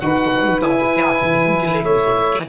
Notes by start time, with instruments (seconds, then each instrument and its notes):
0.00 tuba D#4, trombone F#4, saxophone B4, oboe F#5
0.60 tuba E4, trombone E4, oboe G#5
1.22 tuba E3
1.82 tuba A3, saxophone C#5, oboe E5